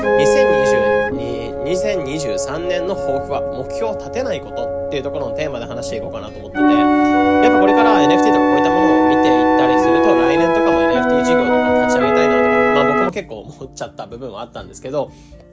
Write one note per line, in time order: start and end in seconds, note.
0.00 1.09 G#3
0.00 6.56 G#4
0.00 1.10 C5
0.00 1.11 G#5
1.10 6.55 C#4
1.10 7.10 C#5
1.10 6.54 F5
6.54 8.73 D4
6.54 10.35 F#4
6.54 7.63 F#5
7.13 13.09 B4
7.66 9.82 A5
8.73 9.82 D#4
9.82 10.91 E4
9.82 10.91 G#5
10.35 11.44 E4
10.92 13.09 B3
10.92 11.99 F#5
11.48 12.01 D#4
11.99 13.09 G#4
11.99 13.08 E5